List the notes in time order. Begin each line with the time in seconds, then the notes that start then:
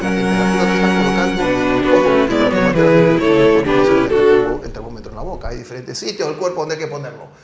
0.00 F#3 C#4 A#4 F#5
1.38 B2 D4 B4
1.83 B3 F#4 B4
2.04 A3 C#4
2.28 G#3 B3 E4 D5
2.50 F#3 F#4 C#5
2.72 E3 E4 G#4 B4
3.19 A3 A4 C#5
3.64 B3 D4 G4 B4
3.86 C#4 E4
4.08 D4 F#4 A4